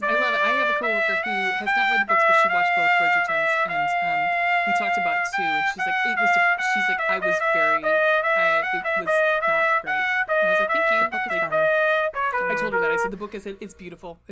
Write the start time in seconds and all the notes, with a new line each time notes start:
0.01 D5
0.82 E5
1.23 F#5
1.65 G5
2.08 E5
2.49 F5
3.27 E5
3.68 F5
5.32 G5
5.78 F#5
6.16 F5
6.58 F#5
6.98 E5
7.21 D#5
7.40 E5
7.82 D#5
8.22 E5
8.62 F#5
8.84 E5
9.06 D#5
9.41 E5
9.86 F#5
10.27 D#5
10.68 E5
11.11 F#5
11.29 E5
11.50 D#5
12.13 C#5
12.32 B4
12.72 A#4